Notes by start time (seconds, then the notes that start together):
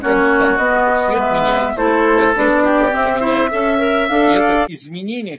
0.00 A#3 C#4 F#4 C#5
0.57 B3 D#5
1.13 G#3 B4 E5
1.76 A3 E4 A4 C5
2.34 B3 D4 D5
2.63 G4
2.89 C4 E5
3.19 E4 C5
3.50 C#4 A4 E5
3.78 A#4
4.08 D4 A4 F5
4.39 D5